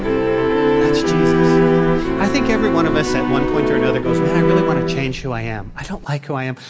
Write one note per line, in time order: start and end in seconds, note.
0.00 0.50 C3
0.00 1.04 C4
0.00 3.03 E4
0.00 1.02 A4
0.53 1.03 D3
1.02 2.02 E3
1.02 2.04 B3
1.02 2.02 G4
2.02 3.02 A2
2.02 3.03 C4
2.02 4.03 F#4
3.03 4.03 B2
3.03 3.51 B3
3.03 4.05 D#4
3.51 4.01 A3
4.03 5.04 E3
4.03 5.03 G3
4.03 5.05 B3
4.03 5.03 E4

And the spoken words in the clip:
That's Jesus. I think every one of us at one point or another goes, man, I really want to change who I am. I don't like who I am.